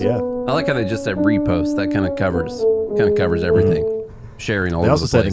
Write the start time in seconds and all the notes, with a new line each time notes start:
0.00 B3
0.57 C#4
1.16 D4
2.00 C#4
2.33 B3
2.58 A3
2.89 G#3
3.46 A3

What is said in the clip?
Yeah. I like how they just said repost. That kind of covers kind of covers everything. Sharing all They also the said place.